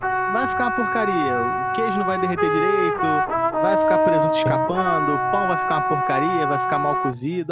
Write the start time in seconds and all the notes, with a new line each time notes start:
0.01 F#4
2.37 G#4
2.98 F#4
3.29 E4
3.53 D#4
4.76 F#4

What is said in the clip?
vai ficar uma porcaria. O queijo não vai derreter direito, vai ficar presunto escapando, o pão vai ficar uma porcaria, vai ficar mal cozido.